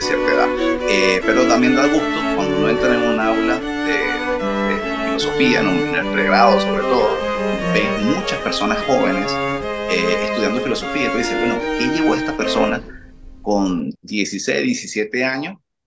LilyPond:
<<
  \new Staff \with { instrumentName = "violin" } { \time 4/4 \tempo 4 = 150 b'4. cis''8 d''4 e''4 | fis''4 e''4 d''2 | e''4 fis''2 e''4~ | e''4 fis''2 d''4~ |
d''4 dis''2.~ | dis''2 f''2 | dis''2. f''4~ | f''4 g''2 dis''4 | }
  \new Staff \with { instrumentName = "violin" } { \time 4/4 fis'2 b'4 a'4~ | a'1~ | a'2 b'2 | a'2. b'4~ |
b'4 c''2 cis''4 | c''8 cis''8 dis''4. cis''16 c''16 cis''4 | c''2. cis''4 | ais'2. c''4 | }
  \new Staff \with { instrumentName = "viola" } { \time 4/4 d'4. e'8 fis'4 e'4 | d'4. cis'8 fis'2 | e'4 d'2. | cis'4 d'2. |
g'2 gis'4 ais'4 | gis'1~ | gis'1 | f'4 dis'2 c'4 | }
  \new Staff \with { instrumentName = "cello" } { \time 4/4 b2. cis'4 | d'4 a4 d4 d'4 | cis'4 d'4 b4 g4 | a4 d2 g4~ |
g4 c'8 ais8 gis8 g8 f8 g8 | gis8 ais8 c'8 gis8 cis'4 cis4 | gis2. cis'4 | d'4 dis'2 a4 | }
>>